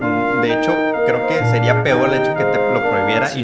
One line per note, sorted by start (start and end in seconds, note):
0.00 0.47 D4
0.00 0.47 F4
0.00 1.20 A#4
0.00 0.47 F5
0.47 0.94 D#4
0.47 1.39 D#4
0.47 0.93 G5
0.93 1.39 A#3
0.93 1.86 F5
1.20 1.43 C5
1.39 1.86 A#2
1.39 1.86 D4
1.39 1.62 A#4
1.62 1.86 G#4
1.88 2.35 D#3
1.88 2.82 D#4
1.88 2.36 G4
1.88 2.35 G5
2.35 2.80 G#3
2.35 2.82 C5
2.35 3.26 F5
2.80 3.26 A#3
2.80 3.26 D4
2.80 3.26 A#4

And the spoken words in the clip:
Mm, De hecho, creo que sería peor el hecho que te lo prohibiera Sí, y